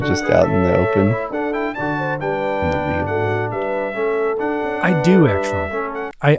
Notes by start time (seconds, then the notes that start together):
0.00 D4 F#4 A4 F#5
0.21 G#4 B4
0.41 A3 A4 C#5 E5
1.10 E4
1.30 D4 A4 F#5
1.52 E4 G5
1.74 D3 F#4 D5 A5
1.98 C5
2.19 G3 D4 B4 G5
2.64 B3
3.06 A3 F#4 F#5
3.51 G3 B4 E5
3.93 A3 C#4 A4
4.38 D4 F#5
4.63 C#4
4.81 B3 B4
5.08 A3
5.25 G3 E5
5.69 A3 C#4 A4
5.94 F#5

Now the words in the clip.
just out in the open in the real world? I do actually. I